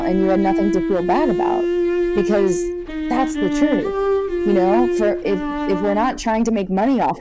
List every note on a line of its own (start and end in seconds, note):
0.00 0.95 E4
0.95 2.85 F4
2.87 3.34 D#4
3.34 3.82 D4
3.82 4.28 G4
4.28 5.23 F4
5.23 6.18 D4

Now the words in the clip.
and you had nothing to feel bad about? Because that's the truth. You know, for if if we're not trying to make money off